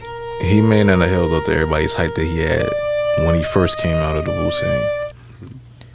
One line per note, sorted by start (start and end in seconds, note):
0.00 2.55 A#4
2.55 3.41 D5
3.41 4.26 D#5
4.26 5.12 D5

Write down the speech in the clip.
he may not have held up to everybody's hype that he had when he first came out of the Wu Tang,